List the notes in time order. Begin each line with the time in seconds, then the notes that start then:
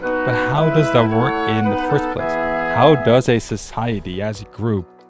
0.00 B2 D#4 F#4 B4
0.52 G#3 E4 B4 E5
1.09 A3 C#5 F#5
1.61 B3 D#4 B4
1.88 A4
2.14 E3 B3 G#4 E5